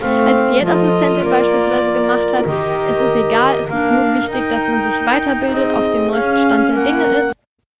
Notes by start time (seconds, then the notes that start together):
0.00 A3 C4 C5 F5
0.60 F3 F4 A4 D#5
1.22 A#3 A#4 D5
2.45 D#3 G4 D#5
3.68 A#3 D4 F5
4.26 D#4 G5
5.51 C4 G#4 D#5
6.11 C#4 F5
6.73 A#3 A#4 F#5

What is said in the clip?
als Diätassistentin beispielsweise gemacht hat. Es ist egal, es ist nur wichtig, dass man sich weiterbildet, auf dem neuesten Stand der Dinge ist.